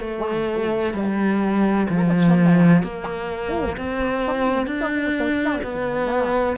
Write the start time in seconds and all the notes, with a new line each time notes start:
0.00 A3
0.93 G3
1.89 F3
2.83 A#3
3.77 C4
4.66 D4
5.63 B3